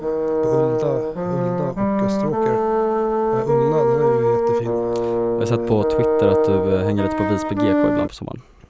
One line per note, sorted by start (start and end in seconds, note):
0.00 1.14 D#3
1.14 1.72 F3
1.75 2.30 G3
2.30 3.46 A3
3.46 4.61 A#3
4.64 5.78 A#2
5.78 6.93 D#3
6.96 7.54 D#4
7.55 8.08 D4